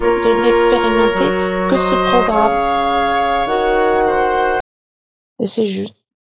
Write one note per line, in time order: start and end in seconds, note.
0.00 1.13 A#3
0.00 1.13 F4
0.00 1.74 A#4
0.00 1.73 C#5
1.13 2.29 F#3
1.13 2.28 F#4
1.73 2.30 C5
1.73 2.30 D#5
2.30 3.45 C#3
2.30 3.47 G#4
2.30 4.03 C#5
2.30 3.46 F5
3.45 4.60 D#3
3.45 4.60 F#4
3.45 4.60 F#5
4.06 4.60 C5